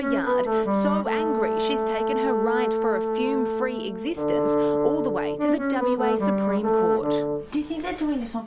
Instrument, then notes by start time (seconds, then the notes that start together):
bassoon
0.00 C#4
0.24 B3
0.44 A3
0.65 G3
1.03 A3
4.15 D3
5.37 D4
5.57 C#4
5.78 B3
5.97 A3
6.18 G3
6.61 A3
7.00 D3